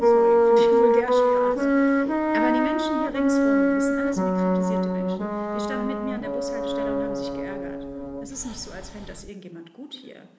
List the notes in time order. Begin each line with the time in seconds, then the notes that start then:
0.00 A#3
1.04 B3
1.55 C#4
2.07 D#4
3.12 C#4
4.15 F#3
5.17 G#3
6.20 C#3